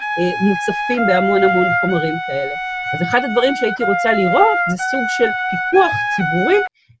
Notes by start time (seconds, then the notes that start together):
0.00 G#5
0.96 F5
1.88 F#5
3.80 F5
4.78 F#5
5.73 G#5
6.19 F#5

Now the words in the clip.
אה, מוצפים בהמון המון חומרים כאלה. אז אחד הדברים שהייתי רוצה לראות זה סוג של פיקוח ציבורי